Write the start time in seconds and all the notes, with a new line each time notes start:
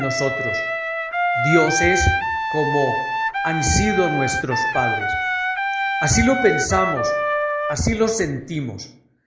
0.00 E5
1.11 F5
1.67 G5
2.20 A5
3.33 G5
4.50 A5
4.73 G5
5.00 F#5
5.56 G5
6.12 F#5
6.69 E5
6.96 D5